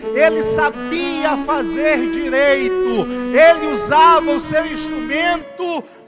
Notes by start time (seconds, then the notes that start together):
0.02 A3
0.74 B3
0.97 C#4
1.47 E4
2.46 F#4
2.96 B3
3.42 G#4
3.92 F#4
4.18 E4
4.42 D#4